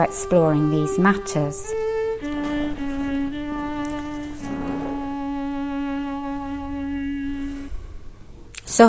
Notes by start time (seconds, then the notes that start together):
0.02 G4
1.64 A4
2.21 D4
2.76 C#4
3.31 D4
4.40 C#4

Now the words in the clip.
exploring these matters. So,